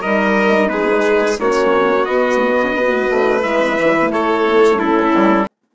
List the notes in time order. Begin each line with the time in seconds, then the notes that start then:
0.00 G3 D#4 A#4 D#5
0.68 G#3 G#4 B4
1.38 A#3 C#4 F#4 C#5
2.05 B3 D#5
2.75 F#4 B4
3.10 A3
3.41 G#3 E4 E5
3.78 E3
4.10 A3 A4 C#5
4.78 C#4 E4 A4
5.15 G3